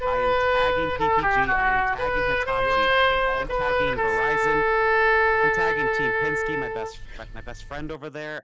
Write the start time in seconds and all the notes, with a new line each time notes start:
0.00 B4
0.99 A4
1.22 G4
1.46 F#4
1.98 B4
2.46 C5
3.48 B4
3.96 A4